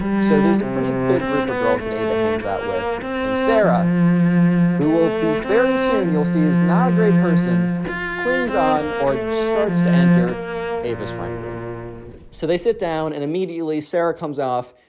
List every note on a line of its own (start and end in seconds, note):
0.00 0.61 G3
0.62 1.20 C3
1.20 1.48 C4
1.48 1.78 B3
1.79 2.40 A3
2.40 3.01 A#3
3.01 3.61 C4
3.61 4.82 F3
4.82 5.42 A3
5.43 6.03 C4
6.03 7.85 F3
7.88 8.48 F4
8.48 8.76 C4
8.76 9.06 A#3
9.09 9.67 A3
9.67 10.28 F3
10.29 10.87 A#3
10.87 12.08 A#2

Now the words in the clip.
So there's a pretty big group of girls that Ava hangs out with. And Sarah, who will be very soon, you'll see is not a great person, clings on or starts to enter Ava's friend group. So they sit down, and immediately Sarah comes off